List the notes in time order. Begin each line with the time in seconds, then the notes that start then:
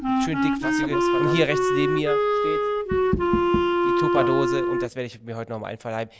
0.00 C4
0.30 C#4
0.58 D#4
0.89 F4
1.46 F#4
2.02 G#4
2.85 F#4
3.17 F4